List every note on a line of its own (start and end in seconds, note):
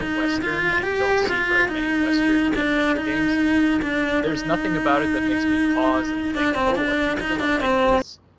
0.00 0.41 D#4
0.41 0.83 F4
0.83 1.25 G4
1.28 1.68 F4
1.68 2.52 D#4
2.55 2.96 D4
2.96 3.80 D#4
3.82 4.23 D4
4.23 6.34 D#4
6.34 6.54 D4
6.54 6.75 C4
6.75 7.17 D4
7.19 7.39 D#4
7.39 7.60 D4
7.60 8.02 C4